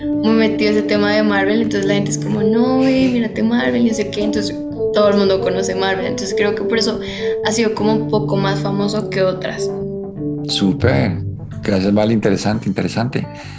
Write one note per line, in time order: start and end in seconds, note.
0.00 1.78 D4
1.78 2.36 D3
2.36 2.96 A3
2.98 3.58 F#3
3.59 3.88 B3
3.88 4.18 C#4
4.18 4.75 D4
4.75 5.35 A3
5.39 5.98 A#3
5.98 6.28 B3
6.29 6.59 A3
6.59 7.18 G3
7.18 7.78 A3
7.78 8.97 D3
8.97 9.55 F#3
9.55 10.15 G3
10.17 10.77 D3
10.79 11.39 G2